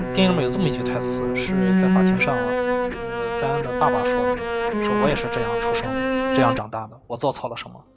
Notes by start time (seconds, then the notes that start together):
0.00 B2
1.45 F#3
2.18 B3
2.93 A#3
3.64 B3
4.37 A#3
4.72 G#3
5.13 A#3
5.84 C4